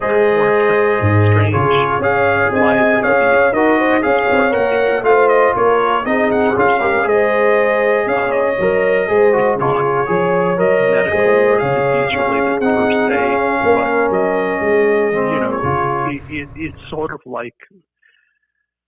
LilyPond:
<<
  \new Staff \with { instrumentName = "trumpet" } { \time 4/4 \tempo 4 = 119 dis''2. cis''4 | f''4 gis''4 f''4 dis''4 | f''4 fis''4 f''8 dis''8 cis''4 | dis''8 fis''8 f''4 dis''2 |
f''8 dis''2~ dis''8 cis''4~ | cis''4 dis''2 f''4~ | f''4 fis''4 f''2 | dis''2~ dis''8. cis''4~ cis''16 | }
  \new Staff \with { instrumentName = "horn" } { \time 4/4 c''2. gis'4 | cis''4 dis''4 cis''4 ais'8 c''8 | cis''2 c''4 ais'4 | gis'4. ais'8 c''2 |
cis''2 c''4 gis'4 | cis''2 c''4 cis''4 | gis'2. ais'4~ | ais'4 gis'2. | }
  \new Staff \with { instrumentName = "trombone" } { \time 4/4 gis'2. f'4 | gis'2. fis'4 | gis'4 ais'4 f'2 | dis'4 f'8 g'8 gis'2~ |
gis'4 ais'4 gis'8 fis'8 f'4 | gis'4 ais'4 gis'2 | cis'4 dis'4 cis'2~ | cis'2 c'4 f'4 | }
  \new Staff \with { instrumentName = "tuba" } { \time 4/4 gis2 gis,4 cis4 | cis'4 c'4 cis'4 dis'4 | cis'8 c'8 ais4 a4 ais4 | c'4 cis'4 gis2 |
cis'4 fis4 gis4 cis4 | f4 fis4 gis4 cis4 | cis'4 c'4 cis'4 ais4 | fis4 gis2 cis4 | }
>>